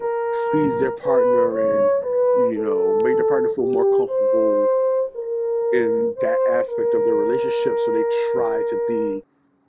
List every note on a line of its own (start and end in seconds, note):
0.00 1.01 A#4
1.03 1.50 B4
1.50 2.01 C#5
2.02 2.53 B4
2.55 3.58 A4
3.59 4.07 G4
4.07 5.10 C5
5.14 6.16 A#4
6.16 6.67 C5
6.67 9.24 A#4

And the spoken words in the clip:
please their partner and you know make their partner feel more comfortable in that aspect of their relationship so they try to be